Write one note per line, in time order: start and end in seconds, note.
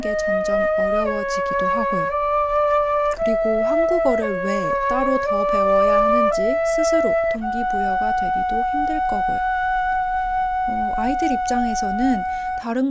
0.00 1.05 D#5
1.05 2.10 C#5
2.10 3.15 D5
3.17 4.21 E5
4.21 5.26 C#5
5.26 6.31 D5
6.31 7.36 E5
7.40 12.63 F#5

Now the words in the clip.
게 점점 어려워지기도 하고요. 그리고 한국어를 왜 따로 더 배워야 하는지 스스로 동기부여가 되기도 힘들 거고요. 어, 아이들 입장에서는 다른